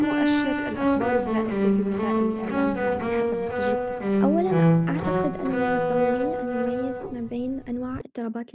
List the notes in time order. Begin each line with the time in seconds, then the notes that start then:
0.00 D4
0.76 C#4
1.01 B3
1.26 A3
1.49 G3
1.97 A3
2.50 C#4
2.75 B3
3.01 A#3
3.50 B3
4.00 G3
4.50 E3
5.02 F#3
5.51 B3